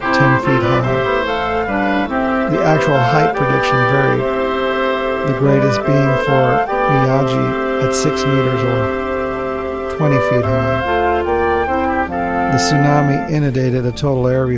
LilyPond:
<<
  \new Staff \with { instrumentName = "flute" } { \time 4/4 \tempo 4 = 144 c''4. d''8 e''4 f''4~ | f''4 e''2 f''4 | g''2 e''2~ | e''4 d''4 e''4 f''4 |
g''4 e''2.~ | e''1 | d''4 e''4 f''4 g''4~ | g''4 f''2. | }
  \new Staff \with { instrumentName = "oboe" } { \time 4/4 g'4 a'8 b'8 c''2 | b'4 g'4 c''2 | d''2 c''2~ | c''4 b'4 c''2 |
d''4 c''2.~ | c''1 | d''4 c''2 d''4 | c''8 g'8 a'2. | }
  \new Staff \with { instrumentName = "clarinet" } { \time 4/4 e'4 f'4 g'4 a'4 | d'4 c'4 g'4 a'4 | g'1~ | g'2. a'4 |
g'1~ | g'1~ | g'2 f'2 | e'4 c'2. | }
  \new Staff \with { instrumentName = "bassoon" } { \time 4/4 c4 c'4. b8 a4 | g4 c'4. b8 a4 | b2 c'2~ | c'4 g4 c'8 b8 a4 |
b4 c'2.~ | c'1 | b4 c'4 a4 ais4 | c'4 f2. | }
>>